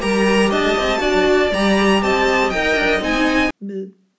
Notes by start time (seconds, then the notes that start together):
0.00 G3 G4 A#4 A#5
0.49 D4 D#5 A5
0.77 C4
0.98 D4 F#4 D5
1.53 G3 G4 A#5
2.02 C4 D#5 A5
2.49 D#4 A#4 G5
2.75 D4
2.99 C4 D#4 G#5